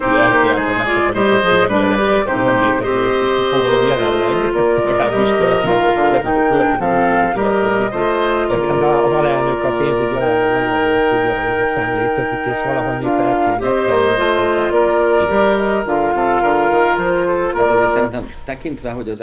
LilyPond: <<
  \new Staff \with { instrumentName = "flute" } { \time 4/4 \tempo 4 = 106 c''4. d''8 dis''4 d''4 | c''4 dis''2. | d''4 dis''4 f''4 g''4 | f''4 dis''2 d''4~ |
d''2 g''2~ | g''2. f''4 | dis''2 d''4. dis''8 | f''2 c''4 d''4 | }
  \new Staff \with { instrumentName = "oboe" } { \time 4/4 g'4 gis'4 c''4 b'4 | g'4 c''2. | ais'1 | a'4 ais'4 c''4 ais'4~ |
ais'1~ | ais'1 | c''2 ais'2~ | ais'8 a'8 ais'4. a'8 ais'4 | }
  \new Staff \with { instrumentName = "clarinet" } { \time 4/4 dis'4. f'8 g'8 gis'8 d'8 g'8 | dis'4 g'2 f'4~ | f'4 g'4 f'4 dis'8 d'8 | c'4 g'4 f'2~ |
f'2 dis'2~ | dis'2. f'4 | g'4 f'2 g'4 | f'1 | }
  \new Staff \with { instrumentName = "bassoon" } { \time 4/4 c'8 ais8 gis4 g8 f8 g4 | c4 c'4. ais8 a4 | ais8 gis8 g8 f8 dis8 d8 dis4 | f4 g4 a4 ais4~ |
ais4 ais,4 dis2~ | dis2 dis'4 d'4 | c'8 ais8 a4 ais4 g4 | d8 c8 d8 dis8 f4 ais4 | }
>>